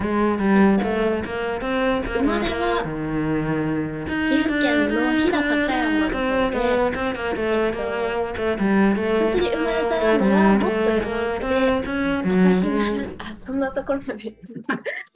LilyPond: \new Staff \with { instrumentName = "cello" } { \time 4/4 \tempo 4 = 147 gis4 g4 a4 ais4 | c'4 ais8 gis8 ais4 dis4~ | dis2 dis'4 d'4 | dis'4 d'4 dis'4 c'4 |
b4 c'8 ais8 a4 ais4~ | ais8 a8 g4 a4 ais4~ | ais8 a8 g4 a4 ais4 | c'4 cis'4 fis4 gis4 | }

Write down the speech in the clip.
えっと、生まれは岐阜県の飛騨高山の方で、えっと、本当に生まれたのはもっと山奥で、朝日村あそんなところまで。